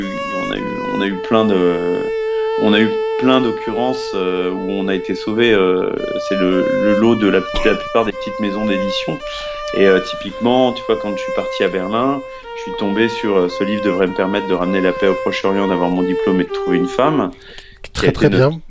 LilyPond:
\new Staff \with { instrumentName = "violin" } { \time 4/4 \tempo 4 = 111 cis''4 b'4 a'2~ | a'1~ | a'2. d''4 | c''4 d''2 c''4~ |
c''4 d''2 c''4~ | c''2. ais'4~ | ais'4 c''4 ais'4 c''4~ | c''8 ais'4 a'4 g'4 fis'8 | }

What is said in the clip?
y a eu, on a eu, on a eu plein de, on a eu plein d'occurrences euh, où on a été sauvé. Euh, c'est le, lot de la, plupart des petites maisons d'édition. Et euh, typiquement, tu vois, quand je suis parti à Berlin, je suis tombé sur ce livre devrait me permettre de ramener la paix au Proche-Orient, d'avoir mon diplôme et de trouver une femme. Très très bien.